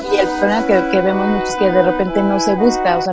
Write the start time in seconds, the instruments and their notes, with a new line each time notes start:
0.00 bassoon B3, clarinet D#4, oboe B4, flute F#5
0.52 bassoon C#4, clarinet E4
1.03 bassoon D#4, clarinet F#4
1.53 bassoon B3, clarinet D#4
2.05 bassoon E4, clarinet E4, flute G#5
2.55 bassoon D#4, clarinet F#4, flute F#5